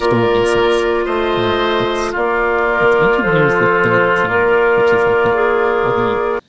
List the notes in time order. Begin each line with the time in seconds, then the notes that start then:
0.00 A#3 F4 A#4 D5
1.05 A3 C5 D#5
2.11 A#3 F4 D5
2.69 A#4
3.22 F3 A4 C5
4.27 A#3 A#4 D5
5.34 G#4